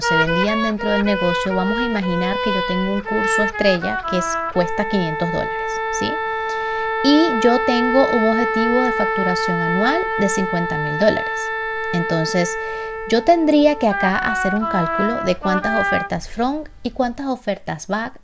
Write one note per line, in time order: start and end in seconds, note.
0.01 0.25 A#4
0.25 0.47 B4
0.47 0.72 C#5
0.78 1.03 A#4
1.04 1.49 B4
1.49 1.99 A#4
2.01 3.02 B4
3.05 3.52 A4
3.52 3.77 G#4
3.80 4.02 F#4
4.02 4.52 E4
4.54 13.86 A4
13.89 14.11 G4
14.11 14.59 F#4
14.59 15.35 E4
15.42 15.61 D4
15.61 16.11 G4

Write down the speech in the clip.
se vendían dentro del negocio, vamos a imaginar que yo tengo un curso estrella que cuesta 500 dólares, ¿sí? Y yo tengo un objetivo de facturación anual de 50 mil dólares. Entonces, yo tendría que acá hacer un cálculo de cuántas ofertas front y cuántas ofertas back